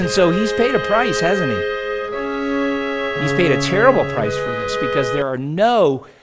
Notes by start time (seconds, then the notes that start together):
0.00 G#3 G#4 C5 D#5
2.11 C#4 C#5 E5
3.16 C#3
4.21 G#3 B4 D#5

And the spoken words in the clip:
And so he's paid a price, hasn't he? He's paid a terrible price for this because there are no